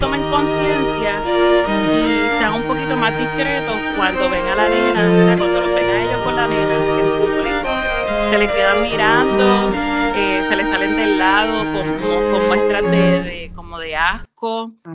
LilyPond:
<<
  \new Staff \with { instrumentName = "violin" } { \time 4/4 \tempo 4 = 145 dis''2. d''4 | dis''4 f''4 g''2~ | g''2. f''4 | dis''4 d''4. dis''4.~ |
dis''2 f''8 g''4 f''8~ | f''4. dis''2 f''8~ | f''8 g''2.~ g''8~ | g''4 c''2 cis''4 | }
  \new Staff \with { instrumentName = "violin" } { \time 4/4 ais'1~ | ais'1~ | ais'2 c''2 | a'4 ais'2.~ |
ais'2~ ais'8 dis''4.~ | dis''8 d''4 ais'2~ ais'8~ | ais'1~ | ais'4 gis'2. | }
  \new Staff \with { instrumentName = "viola" } { \time 4/4 g'2. f'4 | dis'4. d'8 dis'2~ | dis'2. f'4~ | f'2. g'4~ |
g'2~ g'8 c''4.~ | c''8 ais'8 gis'8 g'2 d'8~ | d'8 dis'2.~ dis'8~ | dis'2. cis'4 | }
  \new Staff \with { instrumentName = "cello" } { \time 4/4 dis2. ais4 | g8 dis8 ais4 dis2~ | dis4 dis'8 d'8 c'8 ais8 a4 | f4 ais4 ais,4 dis4~ |
dis4. dis'8 d'8 c'8 ais8 gis8~ | gis8 ais4 dis4 g4 ais8~ | ais8 dis'2.~ dis'8 | dis4 gis2 f4 | }
>>